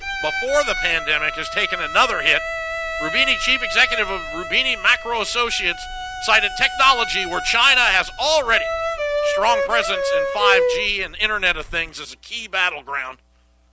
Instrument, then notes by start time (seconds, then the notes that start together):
violin
0.00 G5
0.47 F#5
0.95 E5
5.45 F#5
8.53 E5
8.97 D5
9.45 C#5
9.71 D5
9.82 E5
9.93 C#5
10.39 B4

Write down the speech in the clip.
before the pandemic has taken another hit. Roubini, chief executive of Roubini Macro Associates, cited technology where China has already strong presence in 5G and Internet of Things as a key battleground.